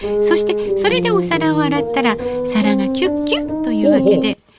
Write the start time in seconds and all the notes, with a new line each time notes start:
0.01 G#3
0.66 G3
0.87 F3
1.31 D#3
1.75 A#3
2.18 B3
2.60 C4
3.04 D4
3.48 D#4
3.90 C4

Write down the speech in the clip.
そしてそれでお皿を洗ったら皿がキュッキュッというわけで